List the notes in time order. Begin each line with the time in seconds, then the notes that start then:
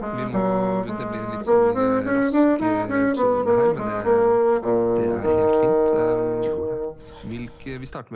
0.00 G#3
0.33 F#3
0.86 G#3
1.46 A#3
1.73 C4
2.04 C#4
2.32 D4
2.59 D#4
2.88 C#4
3.15 B3
3.44 A#3
3.78 G#3
4.03 A#3
4.61 A#2
5.21 D#3